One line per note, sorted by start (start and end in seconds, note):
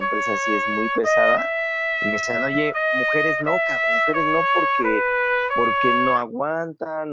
0.00 1.02 C#5
1.03 1.37 D#5
1.37 2.73 E5
2.73 3.42 D#5
3.46 4.13 E5
4.13 4.82 C#5
4.83 5.49 B4
5.49 6.18 C#5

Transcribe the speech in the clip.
empresa sí es muy pesada. Y me decían, oye, mujeres no, cabrón, mujeres no porque, porque no aguantan,